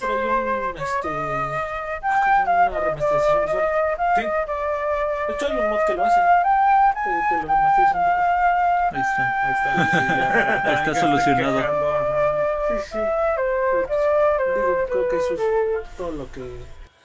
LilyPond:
\new Staff \with { instrumentName = "flute" } { \time 4/4 \tempo 4 = 121 c''4. cis''8 dis''2 | g''4 f''8 dis''8 d''4 dis''4 | f''8 dis''8 d''2 dis''4 | f''4 g''4 gis''4 g''4 |
f''2 g''2~ | g''2 f''4 dis''8 d''8~ | d''2 e''4 c''4 | d''4 c''4 b'4 a'4 | }